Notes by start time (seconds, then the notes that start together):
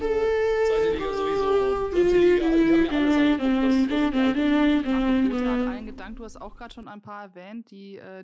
0.00 A4
0.99 G4
1.92 F4
2.41 E4
2.90 D4
3.38 C4
3.90 D4
4.12 C4
4.35 D4
4.84 C4
5.30 B3